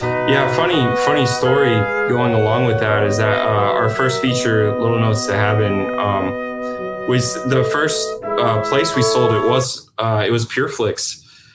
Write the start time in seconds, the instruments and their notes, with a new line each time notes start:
0.00 tuba B2, trombone D#4, horn F#4, trumpet B4
0.70 tuba B3, trombone F#4, horn B4, trumpet D#5
1.43 tuba A#3, trombone G#4, trumpet F5
1.80 tuba G#3
2.12 tuba A#3, trombone F#4, horn C#5, trumpet F#5
2.86 tuba B3, trumpet D#5
3.22 horn B4
3.54 tuba F#3, trumpet E5
3.94 horn A#4
4.26 tuba B3, horn B4, trumpet D#5
6.77 tuba F#3
7.49 tuba A3
8.22 tuba G#3, trombone E4, trumpet E5
8.91 tuba A3, horn A4, trumpet C#5